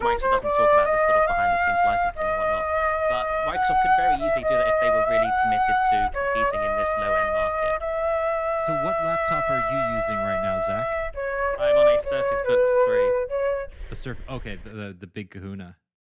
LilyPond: \new Staff \with { instrumentName = "flute" } { \time 4/4 \tempo 4 = 140 ais'8 c''8 d''4 dis''4 f''4~ | f''4 dis''2.~ | dis''16 fis''4. e''8 dis''4. e''16~ | e''16 fis''2 cis''4 dis''8.~ |
dis''2~ dis''16 e''4.~ e''16~ | e''1~ | e''2 cis''4 d''4 | cis''4 b'2 cis''4 | }